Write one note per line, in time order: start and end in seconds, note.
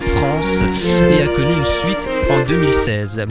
0.00 0.40 A#3
0.00 0.80 C#4
0.00 0.38 F4
0.00 0.83 A#4
0.40 0.80 F#3
0.40 0.81 A#4
0.80 1.21 F3
0.80 1.83 F4
0.80 1.23 A4
0.80 1.24 C5
1.22 2.04 A#3
1.22 2.25 A#4
1.22 2.04 D5
1.83 1.93 D#4
1.95 2.05 D4
2.04 2.26 C4
2.04 2.25 D#4
2.04 2.45 C5
2.25 2.46 D4
2.25 2.45 F4
2.25 2.46 A4
2.46 2.87 D#4
2.46 2.87 G4
2.46 2.88 A#4